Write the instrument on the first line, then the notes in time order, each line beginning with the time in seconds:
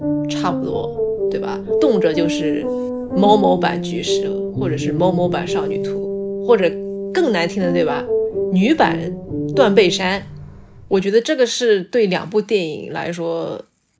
tuba
0.00 D4
0.47 C4
0.72 A#3
0.95 A3
1.17 G3
1.67 A3
2.13 D4
2.61 B3
3.09 C4
3.56 F3
4.05 G3
4.55 C3
4.78 D3
4.97 E3
5.24 F3
5.46 G3
7.61 C4
7.85 B3
8.06 A3
8.33 G3
8.55 F#3
8.81 E3
9.04 F#3
9.29 D3
9.52 G3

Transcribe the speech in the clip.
差不多，对吧？动辄就是某某版菊石，或者是某某版少女图，或者更难听的，对吧？女版断背山，我觉得这个是对两部电影来说